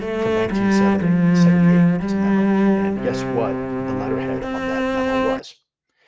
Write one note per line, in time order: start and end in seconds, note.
0.00 0.49 A3
0.50 0.99 G3
1.01 1.99 F3
1.99 2.96 G3
2.96 4.42 C3
4.42 5.39 C4